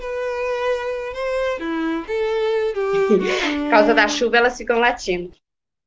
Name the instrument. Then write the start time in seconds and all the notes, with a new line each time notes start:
violin
0.00 B4
1.13 C5
1.59 E4
2.07 A4
2.74 G4
3.19 F#4
3.41 D4